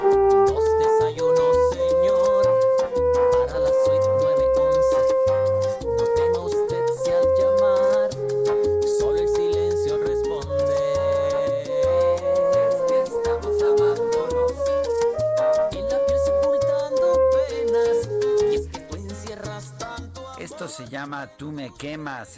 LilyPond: \new Staff \with { instrumentName = "horn" } { \time 4/4 \tempo 4 = 103 g'4 a'4 b'4 c''4~ | c''4 b'4 c''2~ | c''2 ais'4 gis'8 ais'8 | c''2 gis'2~ |
gis'2 cis''2 | c''4 cis''4 c''8 ais'8 gis'4 | ais'8 b'8 cis''8 ais'8 dis''4 cis''4~ | cis''4 c''4 ais'4 gis'4 | }